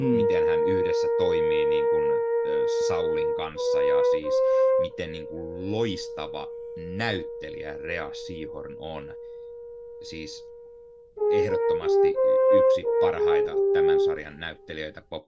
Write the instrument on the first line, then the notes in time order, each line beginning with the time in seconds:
horn
0.00 A#4
3.54 B4
4.22 C5
4.90 A#4
11.16 G#4
11.48 A#4
11.82 G4
12.14 C5
12.83 A#4
13.16 G#4
13.51 G4